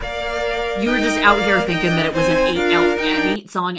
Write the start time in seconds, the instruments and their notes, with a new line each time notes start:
0.00 cello A#3, viola A#4, violin D5 F5
0.84 cello D#4, violin D#5 G5
1.25 cello A#3, violin D5 F5
1.67 cello D#4, violin D#5 G5
1.88 cello D4
2.10 cello C4, viola D#4, violin C5 G#5
2.52 cello D4, viola F4, violin A#4 F5
2.96 viola D#4, cello D#4, violin G5
3.15 viola D4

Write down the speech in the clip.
You were just out here thinking that it was an eight al- an eight song